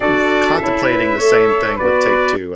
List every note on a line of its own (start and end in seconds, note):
0.00 0.57 D4
0.00 0.59 F#4
0.00 0.87 A4
0.00 0.58 D5
0.58 1.18 C#4
0.58 1.19 E4
0.58 1.77 E5
0.89 1.17 B4
1.17 1.77 A3
1.17 1.79 A4
1.17 1.76 C#5
1.76 2.37 B3
1.76 2.37 F#4
1.76 2.35 B4
1.76 2.37 D5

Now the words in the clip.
Yeah. contemplating the same thing with Take Two.